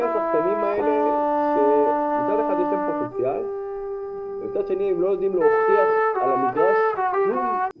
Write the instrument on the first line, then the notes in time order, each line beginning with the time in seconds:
trombone
0.00 E4
0.79 D4
3.10 G4
5.40 A4
6.14 F#4
6.56 A4
6.96 F#4
7.12 G4
7.33 F#4